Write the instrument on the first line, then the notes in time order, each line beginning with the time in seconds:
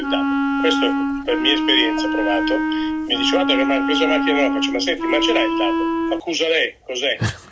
clarinet
0.00 C#4
1.26 D#4
3.10 C#4
4.97 E4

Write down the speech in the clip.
il DAB? Questo per mia esperienza provato. Mi dice guarda che ha preso la macchina nuova, faccio ma senti ma ce l'hai il DAB? Accusa lei, cos'è?